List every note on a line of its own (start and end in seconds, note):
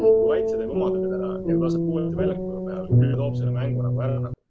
0.00 0.72 A3
0.73 1.45 F#3
1.45 2.17 E3
2.18 2.90 F#3
2.90 4.34 B2